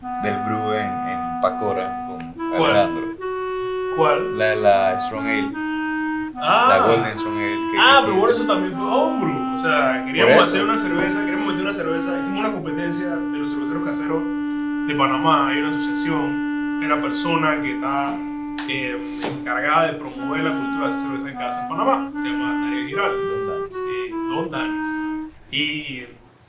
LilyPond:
\new Staff \with { instrumentName = "clarinet" } { \time 4/4 \tempo 4 = 76 b2. e'4 | fis'2 b8 cis'8 dis'4 | b4 e'4. d'8 c'4~ | c'4 d'2 cis'4 |
d'1~ | d'1~ | d'4. cis'4. b8 cis'8 | d'4 g'4 fis'8 e'8 dis'4 | }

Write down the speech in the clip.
del brew en, en Pacora con ¿Cuál? Alejandro. ¿Cuál? La, la Strong Ale. Ah, La Golden Strong Ale. que- ah pero bueno, eso también fue homebrew. O sea, queríamos hacer una cerveza, queríamos meter una cerveza. Hicimos una competencia de los cerveceros caseros de Panamá. Hay una asociación es la persona que está eh, encargada de promover la cultura de cerveza en casa en Panamá. Se llama Daniel Giraldes. Don Dani. Sí, Don Dani. Y